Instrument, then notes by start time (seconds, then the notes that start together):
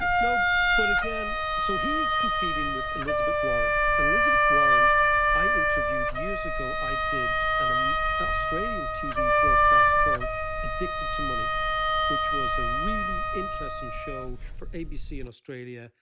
oboe
0.00 F5
1.01 D#5
3.06 D5
6.14 D#5
9.15 D5
10.20 D#5